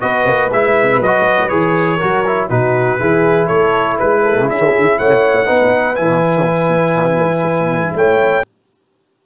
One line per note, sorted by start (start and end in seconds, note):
0.00 0.27 B3
0.00 0.50 F#4
0.00 1.97 B4
0.00 0.50 D#5
0.27 0.50 A#3
0.50 0.99 G#3
0.50 1.02 E4
0.50 1.02 E5
1.01 1.50 F#3
1.01 1.49 F#4
1.01 1.48 D#5
1.48 2.00 E3
1.48 1.98 G#4
1.48 2.47 C#5
1.97 2.49 F#3
1.97 2.24 F#4
1.97 2.47 A#4
2.26 2.49 E4
2.49 2.99 B2
2.49 2.99 D#4
2.49 2.99 F#4
2.49 3.47 B4
2.99 3.49 E3
2.99 5.45 E4
2.99 3.47 G#4
3.47 3.99 A3
3.47 3.97 A4
3.47 3.96 C#5
3.98 4.49 G#3
3.98 4.23 B4
3.98 4.48 B4
4.23 4.48 A4
4.49 4.99 C#4
4.49 4.99 G#4
4.49 4.98 E5
4.98 5.49 A3
4.98 5.46 C#5
4.98 5.95 F#5
5.45 5.98 B3
5.45 5.95 D#4
5.45 7.94 B4
5.95 7.94 E3
5.95 8.43 E4
5.95 7.93 G#5
7.94 8.43 A3
7.94 8.43 C#5
7.94 8.43 G5